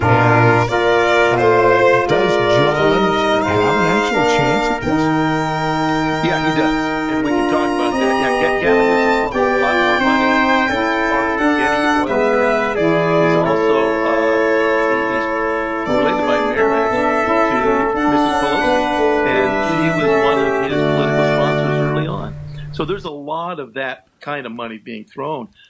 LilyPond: <<
  \new Staff \with { instrumentName = "violin" } { \time 4/4 \tempo 4 = 87 ais'4 d''4 c''4 d''4 | dis''4 f''2 g''4~ | g''2~ g''8 ais''4.~ | ais''8 a''4 g''2~ g''8~ |
g''8 fis''4 e''4 d''4 cis''8~ | cis''2. d''4 | e''2 fis''2 | e''2 d''2 | }
  \new Staff \with { instrumentName = "trumpet" } { \time 4/4 f'4 ais'4 c''4 ais'4~ | ais'4 c''4 ais'2~ | ais'2.~ ais'8 dis''8~ | dis''4. d''4 c''4 a'8~ |
a'4. b'4 gis'4 a'8~ | a'2.~ a'8 gis'8 | a'2. b'4~ | b'4 a'8 g'8 fis'2 | }
  \new Staff \with { instrumentName = "saxophone" } { \time 4/4 d'4 f'2. | dis'2 d'4 dis'4~ | dis'2~ dis'8 f'4 g'8~ | g'8 c'4 g'8 f'8 dis'4 e'8~ |
e'8 d'4 b4 e'4.~ | e'2. d'4 | cis'8 d'8 e'8 cis'8 d'2~ | d'4 cis'4 a2 | }
  \new Staff \with { instrumentName = "tuba" } { \time 4/4 ais,4 ais4 a4 gis4 | g4 gis4 ais4 dis4~ | dis4. dis'4 d'4 c'8 | b8 a4 b4 c'4 cis'8~ |
cis'8 d'4 gis4 e4 a8~ | a2. b4 | a8 b8 cis'8 a8 d'8 cis'8 b8 a8 | g8 e8 a4 d2 | }
>>